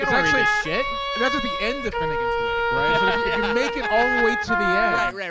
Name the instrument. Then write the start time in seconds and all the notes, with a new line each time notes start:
oboe
0.01 G#4
0.64 C#5
1.92 A#4
3.82 G#4
4.48 F4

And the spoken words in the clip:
I don't wanna actually- read this shit. And that's at the end of Finnegan's Wake, right? So if you, if you make it all the way to the end, Right, right,